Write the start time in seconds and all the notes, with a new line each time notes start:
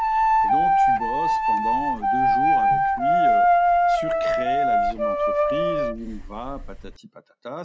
0.00 A5
0.48 G5
0.98 A5
2.00 G5
2.98 F5
3.96 E5
4.43 F5
4.97 D5